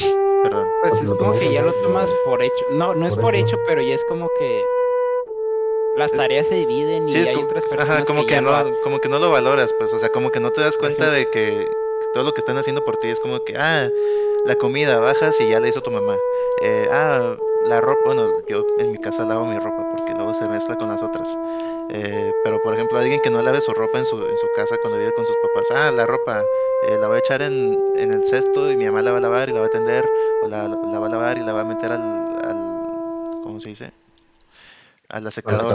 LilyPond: \new Staff \with { instrumentName = "horn" } { \time 4/4 \tempo 4 = 57 g'8 a'8 b'2 ais'4 | b'4 a'2.~ | a'1~ | a'4 gis'4 a'4 b'4~ |
b'8 a'4 gis'8 e'2~ | e'4 a'2 ais'4~ | ais'4 c''4 g'2 | a'4 e'2. | }